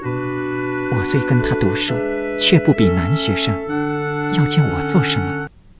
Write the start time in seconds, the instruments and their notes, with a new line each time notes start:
0.00 tuba B2, clarinet D4 F#4, trumpet B4
0.92 tuba B3
1.38 tuba A3
1.87 tuba G#3, clarinet B4, trumpet E5
2.75 tuba A3, clarinet C#4 A4
3.66 tuba D3, clarinet D4, trumpet F#5
4.57 clarinet C#4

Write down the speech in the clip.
：“我虽跟他读书。”却不比男学生，要见我做什么？